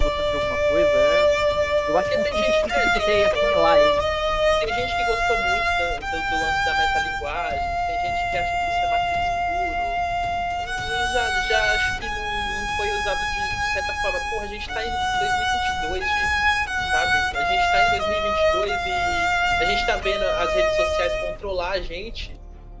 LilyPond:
\new Staff \with { instrumentName = "violin" } { \time 4/4 \tempo 4 = 90 d''2.~ d''8 dis''8 | f''8 dis''8 d''4 dis''4 f''4~ | f''4 g''2 f''4~ | f''1 |
fis''2 gis''2~ | gis''2 fis''2 | gis''4 fis''4 f''4 dis''4 | f''2 dis''2 | }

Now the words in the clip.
gostando de alguma coisa. é. Eu acho Porque que tem gente- difícil é, tem falando- assimilar ele. Tem gente que gostou muito da- do, do lance da metalinguagem, tem gente que acha que isso é Matrix puro. Eu- Eu já, já acho que não, não foi usado de, de certa forma. Porra, a gente tá em 2022, gente. Sabe? A gente tá em 2022 e a gente tá vendo as redes sociais controlar a gente.